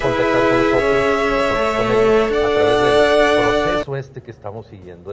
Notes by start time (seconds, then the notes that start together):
0.00 E4 G#4 B4 E5
0.78 C#4 C#5
1.55 A3 A4
2.28 D4 D5 F#5